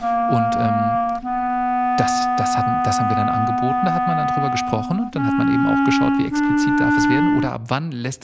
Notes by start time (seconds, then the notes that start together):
0.00 A#3
1.22 B3
5.13 C#4
6.29 D4